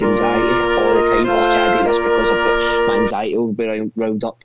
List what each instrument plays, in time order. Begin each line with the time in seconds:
0.00 bassoon A#2, clarinet F4, oboe A#4, flute D5
0.60 bassoon A#3
0.93 flute D#5
1.23 bassoon A3, oboe C5, flute F5
1.83 bassoon A#3, oboe A#4, flute D5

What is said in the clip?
anxiety all the time. Oh, I can't do this because I've got my anxiety will be round, round up.